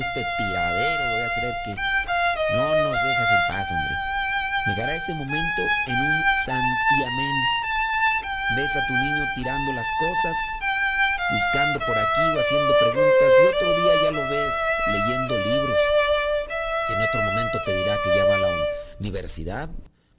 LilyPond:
\new Staff \with { instrumentName = "violin" } { \time 4/4 \tempo 4 = 102 f''2. g''8 f''8 | dis''4 f''4 g''2~ | g''4 gis''4 g''4 a''4 | ais''4 a''4 g''2 |
a''2 g''4 f''4 | e''4 d''4 c''4 d''4 | e''2 d''2 | e''2 d''2 | }